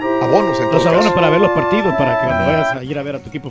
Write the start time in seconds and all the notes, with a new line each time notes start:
0.00 E4 G4 C5 A#5
0.93 F4 A5
1.39 D5
1.84 C#4 E4 E5
2.29 G5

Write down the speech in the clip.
Abonos, en Los todo abonos caso. para ver los partidos, para que cuando vayas a ir a ver a tu equipo